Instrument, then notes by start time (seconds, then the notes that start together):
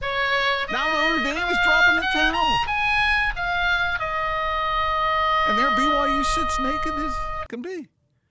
oboe
0.01 C#5
0.67 D#5
1.35 F5
2.01 F#5
2.32 A#5
2.66 G#5
3.35 F5
3.99 D#5